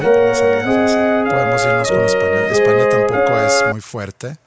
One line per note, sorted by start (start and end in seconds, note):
0.00 0.64 A#3
0.00 0.65 A#4
0.00 0.63 C#5
0.00 1.24 F#5
0.64 1.26 C4
0.64 1.87 G#4
0.64 1.26 D#5
1.24 1.87 C#4
1.24 2.52 C#5
1.24 1.84 F5
1.84 2.49 F#3
1.84 2.49 A#4
1.84 3.08 D#5
2.49 3.11 G#3
2.49 3.72 G#4
2.49 3.12 C5
3.12 3.72 C#4
3.12 3.72 C#5
3.12 3.72 F5